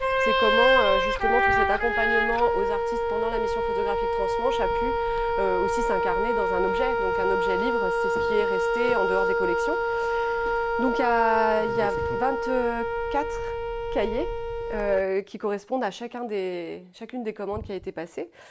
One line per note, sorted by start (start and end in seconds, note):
0.00 1.19 C5
1.19 1.78 G4
1.78 2.38 G#4
2.40 15.00 A#4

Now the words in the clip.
C'est comment justement tout cet accompagnement aux artistes pendant la mission photographique Transmanche a pu aussi s'incarner dans un objet. Donc un objet livre, c'est ce qui est resté en dehors des collections. Donc il y a, il y a 24 cahiers euh, qui correspondent à chacun des, chacune des commandes qui a été passée.